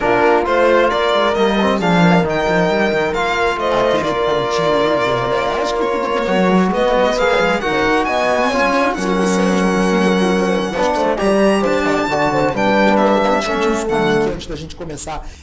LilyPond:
<<
  \new Staff \with { instrumentName = "violin" } { \time 4/4 \tempo 4 = 134 ais'4 c''4 d''4 dis''4 | f''4 g''2 f''4 | dis''4 d''2.~ | d''4 cis''2 dis''4 |
f''4 fis''4 gis''2 | fis''1~ | fis''4 ais''4 a''2 | g''4 e''2 fis''4 | }
  \new Staff \with { instrumentName = "horn" } { \time 4/4 f'2 ais'2 | gis'8 ais'2.~ ais'8 | c''4 ais'2.~ | ais'2. b'4~ |
b'4 ais'4 dis''4 cis''4 | ais'1 | b'8 c''8 d''4 c''8 d''16 d'16 d''8 c''8 | b'2 a'2 | }
  \new Staff \with { instrumentName = "trombone" } { \time 4/4 d'4 f'2 ais8 c'8 | d'4 dis'2 f'4~ | f'1~ | f'2 fis'2 |
gis'4 fis'2 f'4 | cis'1 | d'4 g'2 fis'4 | d'2 cis'4 a4 | }
  \new Staff \with { instrumentName = "cello" } { \time 4/4 ais4 a4 ais8 gis8 g4 | f4 dis8 f8 g8 dis8 ais4 | a4 ais2.~ | ais2 fis4 b4 |
ais8 gis8 dis'4 b4 cis'4 | fis1 | b8 a8 g4 d'4 d4 | g2 a4 d4 | }
>>